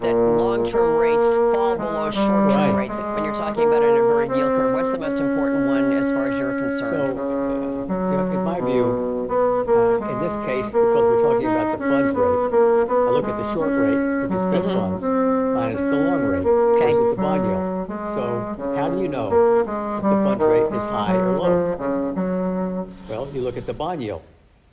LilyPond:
\new Staff \with { instrumentName = "bassoon" } { \time 4/4 \tempo 4 = 84 ais,4 ais4. gis8 g4 | gis4 ais4 c'4 cis'4~ | cis'2 cis4 fis4 | b,4 b8 ais8 gis4 ais4 |
dis'8 cis'8 b8 ais8 b8 gis8 cis'4 | fis4 c'4 cis'4 ais4 | fis4 gis4 cis4 ais8 gis8 | g8 dis8 gis8 fis8 f8 cis8 fis4 | }